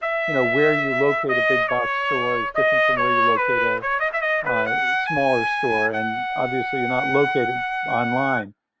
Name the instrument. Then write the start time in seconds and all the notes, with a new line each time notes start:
trumpet
0.01 E5
1.28 D#5
1.68 C#5
2.55 D#5
2.97 C#5
3.36 B4
3.81 C#5
3.99 D#5
4.12 E5
4.21 D#5
4.45 B4
4.66 F#5
5.06 G#5
5.92 F#5